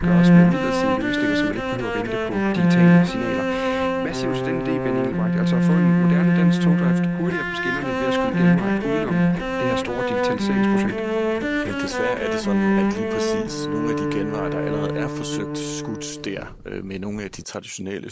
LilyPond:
\new Staff \with { instrumentName = "cello" } { \time 4/4 \tempo 4 = 117 f4 c'4 d'4 c'8 ais8 | a8 g8 f4 c'2 | c2 f2~ | f2~ f16 f'4 c'8.~ |
c'16 f8 g8 a8 f8 c'4 b8.~ | b16 g4 a4 d'8 cis'8 b8 a16~ | a16 g4 a4 d4.~ d16~ | d1 | }